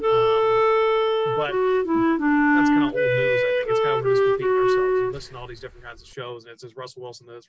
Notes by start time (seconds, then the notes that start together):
0.00 A4
1.48 F#4
1.84 E4
2.18 D4
2.93 B4
3.66 A4
4.02 G4
4.39 F#4